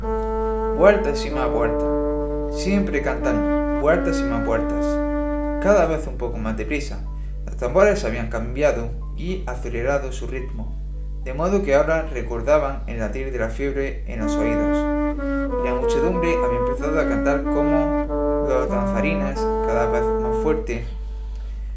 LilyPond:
\new Staff \with { instrumentName = "bassoon" } { \time 4/4 \tempo 4 = 93 a2 d2~ | d4 d'4 cis'4 d'4~ | d'4 d2.~ | d1~ |
d1~ | d2 d'4. cis'8 | b8 ais8 b4 cis'4 d'4 | d4 g4 a2 | }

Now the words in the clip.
Vueltas y más vueltas, siempre cantando, vueltas y más vueltas, cada vez un poco más deprisa. Los tambores habían cambiado y acelerado su ritmo de modo que ahora recordaban el latir de la fiebre en los oídos, y la muchedumbre había empezado a cantar como los danzarines, cada vez más fuerte.